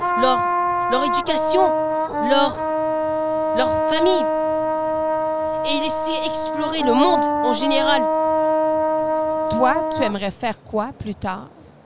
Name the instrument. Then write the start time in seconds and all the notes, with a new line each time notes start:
trombone
0.00 F4
1.25 D#4
2.11 D4
2.54 D#4
6.79 D4
7.58 D#4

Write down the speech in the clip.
leur, leur éducation, leur, leur famille. Et laisser explorer le monde en général. Toi, tu aimerais faire quoi plus tard?